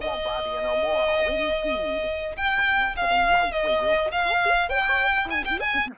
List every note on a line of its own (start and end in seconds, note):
0.00 2.36 D#5
2.36 2.95 G5
2.96 3.51 F5
3.51 4.10 D#5
4.11 4.69 F5
4.69 5.28 G5
5.29 5.44 G#5
5.44 5.59 G5
5.59 5.88 G#5